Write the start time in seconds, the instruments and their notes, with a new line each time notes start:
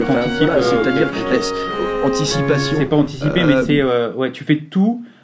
0.00 double bass A#3, cello C#4, horn A#4, oboe F#5
0.55 double bass G#3, horn F4, oboe F5
1.12 double bass F#3, horn A#4, oboe D#5
1.71 double bass G#3, cello C4, horn G#4
2.29 double bass C#3, cello F4, oboe C#5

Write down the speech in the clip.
Enfin, voilà, euh, c'est-à-dire euh, c'est- anticipation. C'est pas anticipé, Euh, mais c'est euh, ouais, tu fais tout